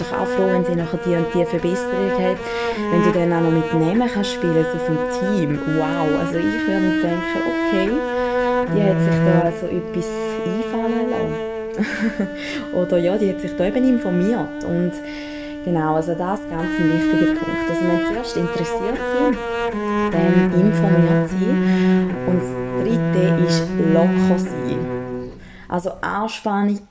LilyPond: \new Staff \with { instrumentName = "cello" } { \time 4/4 \tempo 4 = 76 b4 ais4 b4 ais8 gis8 | ais4 b2 cis'4 | dis'4 e'4 b4 e4 | a2. d'4~ |
d'1~ | d'4 dis'4 e'4 ais4 | b8 ais8 gis8 fis8 e4 fis4 | b,4 e4 fis4 b,4 | }